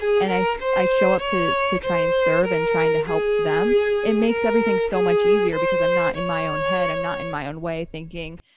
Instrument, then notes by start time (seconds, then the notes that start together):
violin
0.00 G#4
0.26 A#4
0.60 C5
1.18 C#5
1.82 C5
2.43 A#4
3.06 G#4
4.28 A#4
4.93 G#4
5.51 C5
6.14 C#5